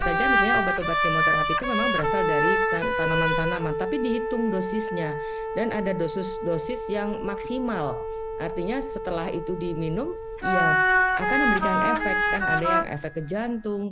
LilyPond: \new Staff \with { instrumentName = "oboe" } { \time 4/4 \tempo 4 = 150 g'2 d''2 | cis''4 a'2 b'4~ | b'4 a'2.~ | a'1~ |
a'1~ | a'1~ | a'2 fis'2 | gis'4 dis'4 gis'4 fis'8 e'8 | }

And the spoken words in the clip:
saja misalnya obat-obat kemoterapi itu memang berasal dari tan tanaman-tanaman, tapi dihitung dosisnya dan ada dosis-dosis yang maksimal. Artinya setelah itu diminum, ya akan memberikan efek kan? Ada yang efek ke jantung